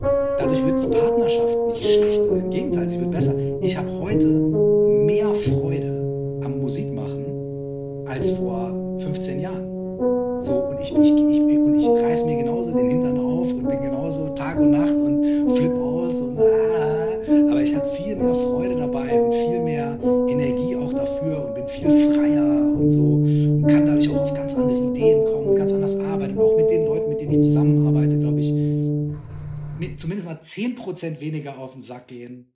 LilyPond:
\new Staff \with { instrumentName = "tuba" } { \time 4/4 \tempo 4 = 66 cis'8 c'8 ais4 gis8 fis8 f8 cis8 | fis8 dis8 gis4 cis2~ | cis4 fis2 b8 cis'8 | d'4 ais4 b4 cis'4 |
d'4 b4 a4 d'8 cis'8 | b4 ais4 b4 cis'4 | d'4 d4 d'8 cis'8 b8 a8 | g4 a4 d2 | }